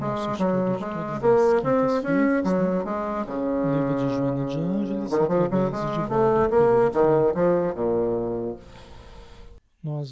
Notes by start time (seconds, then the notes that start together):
0.00 G#3
0.38 F#3
0.79 G#3
1.21 A#3
1.63 C4
2.02 C#4
2.44 F#3
2.84 G#3
3.26 C#3
5.10 D#3
5.27 F3
5.50 F#3
5.71 G#3
6.09 A3
6.50 A#3
6.93 D#3
7.34 F3
7.74 A#2